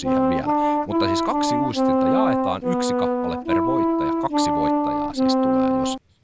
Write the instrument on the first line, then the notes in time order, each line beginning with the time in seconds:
saxophone
0.00 C4
0.42 D4
0.86 E4
1.28 D4
1.71 C4
2.58 B3
3.42 E4
4.27 D4
5.12 C4